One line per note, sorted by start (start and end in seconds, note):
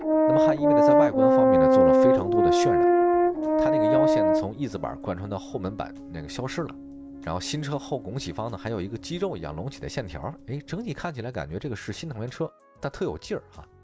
0.00 0.56 D#4
0.56 1.11 D4
1.11 2.22 C4
2.23 3.34 F4
3.34 4.45 D#4
4.45 11.11 C#4